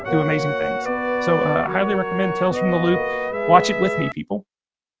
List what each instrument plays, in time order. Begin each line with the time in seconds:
0.00 trombone F#4, horn C#5, trumpet F#5
0.07 tuba A#3
0.82 tuba B3, horn B4, trumpet D5
1.65 tuba F#3, horn A#4, trumpet C#5
2.49 tuba B3, horn B4, trumpet D#5
2.93 tuba A#3
3.30 tuba G#3, trombone G#4, trumpet E5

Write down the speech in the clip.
do amazing things so uh, highly recommend tales from the loop watch it with me people